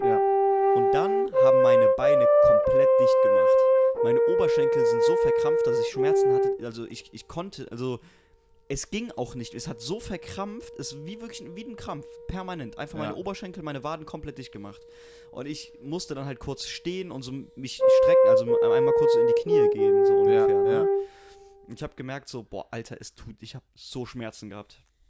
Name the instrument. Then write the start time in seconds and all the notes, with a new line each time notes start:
horn
0.00 G4
1.32 C5
2.00 D5
2.63 C5
3.96 A#4
5.94 G4
6.58 A#4
17.79 C5
18.46 A#4
19.46 G#4
19.76 G4